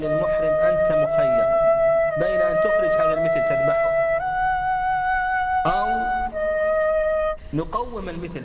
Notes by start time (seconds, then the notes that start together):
0.00 D#5
1.05 E5
2.10 D#5
3.13 E5
4.19 F#5
6.32 D#5